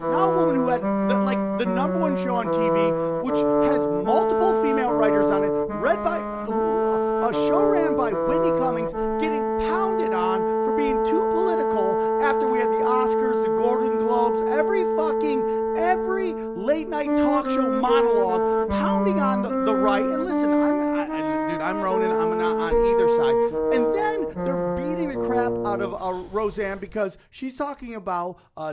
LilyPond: \new Staff \with { instrumentName = "bassoon" } { \time 4/4 \tempo 4 = 74 e4 g4 fis4 e4 | d4 a4 d4 gis4 | a4 d4 e4 a4~ | a1~ |
a1~ | a4 d'8 c'8 ais8 a8 g4 | c'4 d'4 dis'4 a4 | ais4 dis4 f4 ais,4 | }